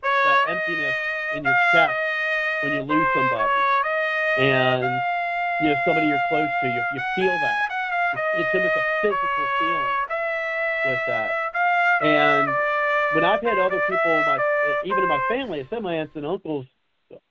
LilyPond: \new Staff \with { instrumentName = "trumpet" } { \time 4/4 \tempo 4 = 125 cis''4 dis''2 f''4 | dis''2 c''4 cis''4 | dis''2 f''2~ | f''2~ f''8 fis''8 gis''4 |
fis''8 f''8 dis''2 cis''4~ | cis''4 e''2. | f''4 e''4 d''2 | c''8 d''8 e''4 d''4 c''4 | }